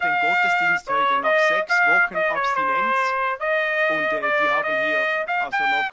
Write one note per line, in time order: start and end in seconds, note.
0.00 0.83 F5
0.86 1.23 C#5
1.23 1.65 D#5
1.68 2.10 F5
2.14 2.34 D#5
2.34 2.55 C#5
2.55 3.39 C5
3.39 4.21 D#5
4.21 4.63 D5
4.63 5.26 D#5
5.27 5.48 F5
5.51 5.90 G5